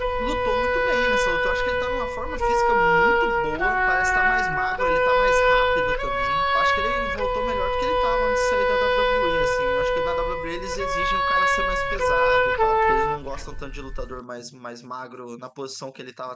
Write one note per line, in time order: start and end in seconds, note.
0.00 2.39 B4
2.39 3.58 A#4
3.58 4.78 F#4
4.78 5.98 B4
5.98 7.18 C#5
7.18 10.78 B4
10.78 11.98 C#5
11.99 12.58 B4
12.58 13.18 A4